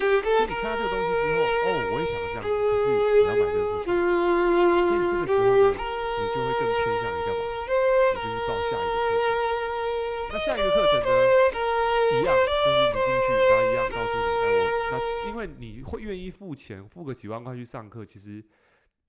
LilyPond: \new Staff \with { instrumentName = "violin" } { \time 4/4 \tempo 4 = 125 g'8 a'8 ais'2.~ | ais'4 gis'2. | f'2. g'4 | ais'1 |
c''4 ais'2.~ | ais'4. dis''8 d''4 c''4 | ais'4. c''8 d''4 c''4~ | c''4 ais'2. | }